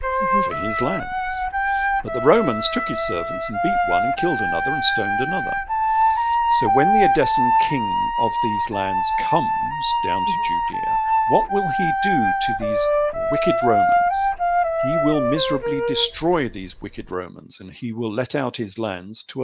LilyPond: \new Staff \with { instrumentName = "flute" } { \time 4/4 \tempo 4 = 119 c''4 e''4 fis''4 g''4 | e''2. f''4~ | f''16 g''2. a''8.~ | a''16 ais''4 g''4 a''4 ais''8.~ |
ais''4~ ais''16 a''2 ais''8.~ | ais''4~ ais''16 a''4. g''4~ g''16~ | g''4 d''4 e''4 f''4 | g''8 f''8 e''4 d''8 c''8 ais'4 | }